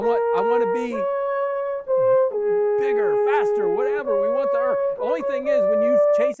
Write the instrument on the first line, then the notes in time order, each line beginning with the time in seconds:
horn
0.00 A#4
0.91 C#5
1.87 C5
2.31 G#4
4.03 C#5
4.98 B4
5.19 C#5
5.44 D5